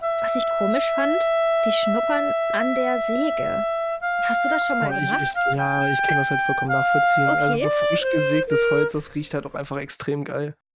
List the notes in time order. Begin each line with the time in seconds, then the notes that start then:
0.00 E5
4.00 F5
4.88 G5
5.34 F5
5.57 G5
6.67 F5
7.59 D5
8.01 C5
8.47 A#4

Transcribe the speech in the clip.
was ich komisch fand, die schnuppern an der Säge. Hast du das schon mal oh, gemacht? Ich, ich, ja, ich kann das halt vollkommen nachvollziehen. Okay. Also so frisch gesägtes Holz, das riecht halt auch einfach extrem geil.